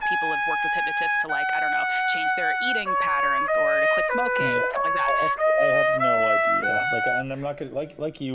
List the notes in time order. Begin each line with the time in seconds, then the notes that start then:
0.00 G#5
1.27 F#5
2.85 C#5
3.47 D#5
4.09 B4
4.74 C#5
5.37 D#5
5.99 E5
6.62 F#5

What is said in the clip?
people have worked with hypnotists to like I don't know change their eating patterns or to quit smoking yeah, stuff like that. I have no idea. Like, and I'm not gonna like like you